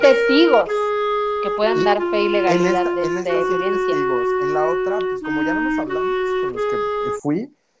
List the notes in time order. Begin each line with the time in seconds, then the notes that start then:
0.00 A#4
0.66 G#4
1.62 F#4
1.96 F4
3.25 F#4
5.21 D#4
5.86 F#4
6.53 G#4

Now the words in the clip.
testigos que puedan dar fe y legalidad esta, de esta esta sí evidencia. testigos. En la otra, pues como ya no nos hablamos con los que eh, fui,